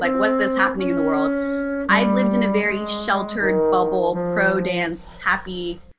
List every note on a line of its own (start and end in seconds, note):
0.00 0.75 C4
0.77 1.88 C#4
1.88 2.63 G3
2.63 3.38 G#3
3.39 4.12 D#3
4.12 4.88 F3